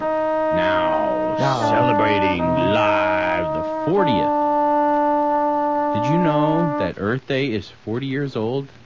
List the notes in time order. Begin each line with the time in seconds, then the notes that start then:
0.00 D#4
1.60 D4
2.37 D#4
3.95 D4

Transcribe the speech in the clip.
Now, Now. Uh-huh. celebrating Uh-huh. live the 40th. Did you know that Earth Day is 40 years old?